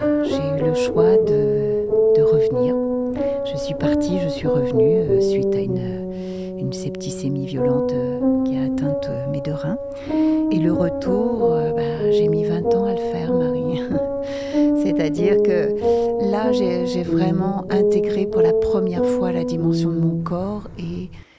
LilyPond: \new Staff \with { instrumentName = "tuba" } { \time 4/4 \tempo 4 = 95 d'8 cis'8 b8 a8 gis4 a4 | b4 cis'4 d'8 cis'8 b8 a8 | g4 fis2. | b4 c'4 cis'2 |
dis'4 cis'8 b8 ais4 gis4 | ais4 b4 cis'4 d'4 | gis4 ais4 b4 e8 fis8 | gis4 a4 b4 e4 | }